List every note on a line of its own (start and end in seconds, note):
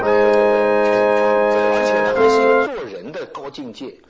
0.00 2.12 G#3
0.00 2.14 D#4
0.00 2.66 C5
0.00 2.15 G#5
2.14 2.66 A3
2.14 2.66 C4
2.14 2.66 F5